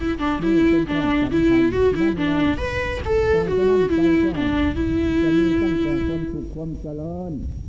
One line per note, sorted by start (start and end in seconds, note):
0.00 0.18 E4
0.18 0.40 D4
0.42 0.86 E4
0.87 1.30 D4
1.31 1.72 E4
1.72 1.93 F#4
1.94 2.16 E4
2.16 2.57 D4
2.57 3.01 B4
3.05 3.47 A4
3.47 3.89 F#4
3.89 4.32 E4
4.35 4.75 D4
4.75 6.49 E4